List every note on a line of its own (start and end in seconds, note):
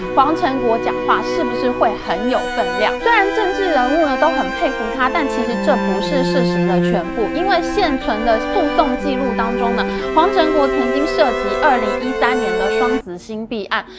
0.00 2.01 B2
0.00 3.00 D#4
0.00 1.99 F#4
0.00 2.00 B4
1.99 2.99 B3
1.99 3.99 B4
1.99 2.99 F#5
2.99 3.49 E4
2.99 6.00 E4
2.99 4.99 G5
3.50 4.00 D4
4.00 4.52 C4
4.00 8.00 C5
4.52 4.99 A#3
4.99 5.49 A3
4.99 7.02 A5
5.51 6.01 G3
6.00 7.00 F3
6.00 7.00 F4
7.00 8.00 C4
7.00 8.01 E4
7.00 10.00 G5
8.00 8.98 B3
8.00 9.01 D4
8.00 8.97 D5
8.97 9.98 G3
8.97 12.00 G4
8.97 9.97 B4
10.00 11.01 C4
10.00 13.00 C5
10.00 12.00 E5
11.02 12.02 B3
12.00 13.01 A3
12.00 13.00 A4
12.00 13.00 F#5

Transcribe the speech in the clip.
黄成国讲话是不是会很有分量？虽然政治人物呢都很佩服他，但其实这不是事实的全部，因为现存的诉讼。记录当中呢，黄成国曾经涉及二零一三年的双子星弊案。